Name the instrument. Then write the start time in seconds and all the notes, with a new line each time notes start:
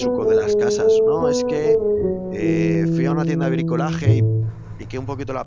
tuba
0.00 B3
0.23 A3
0.41 G#3
0.78 A3
1.18 B3
1.63 A3
1.78 G#3
2.01 F#3
2.39 E3
4.04 A2